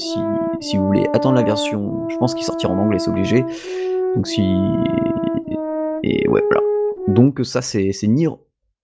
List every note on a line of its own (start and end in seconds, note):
0.00 0.59 E4
0.59 1.80 D4
1.81 3.63 E4
3.63 4.23 F#4
4.23 5.43 E4
5.43 6.03 D#4
6.04 6.95 G#4
6.96 7.26 F#4